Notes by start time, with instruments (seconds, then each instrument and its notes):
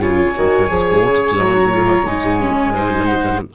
0.00 bassoon C#3, viola F4, oboe C#5, flute G#5
0.36 bassoon D#3, viola F#4
0.68 bassoon F3, viola G#4
1.02 bassoon C#3
1.37 bassoon F#3, viola F#4, flute A#5
1.72 viola F4
2.04 bassoon G#3, viola D#4, flute G#5
2.39 viola C#4
2.73 viola D#4, oboe C5
3.05 flute F#5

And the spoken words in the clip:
den, von Freddes Brot zusammen angehört und so äh, landet dann